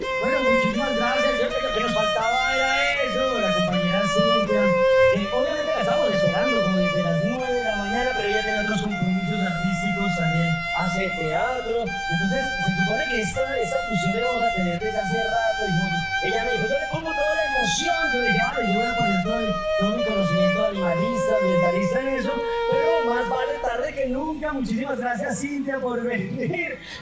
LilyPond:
\new Staff \with { instrumentName = "violin" } { \time 4/4 \tempo 4 = 81 c''4 d''4 dis''4 f''4 | dis''4 d''4 c''4 d''4~ | d''2 g''2 | f''1 |
g''2 f''2 | g''2. gis''4 | g''4 f''4 dis''4 d''4 | c''2 ais'2 | }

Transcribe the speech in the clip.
Bueno, muchísimas gracias. Yo, lo que nos faltaba era eso, la compañera Cintia. Obviamente la estábamos esperando como desde las 9 de la mañana, pero ella tenía otros compromisos artísticos, también hace teatro. Entonces, se supone que esta, esta fusión la íbamos a tener desde hace rato. Dijimos, ella me dijo, yo le pongo toda la emoción. Yo le dije, vale, yo voy a poner todo, todo mi conocimiento animalista, ambientalista en eso, pero más vale tarde que nunca. Muchísimas gracias, Cintia, por venir.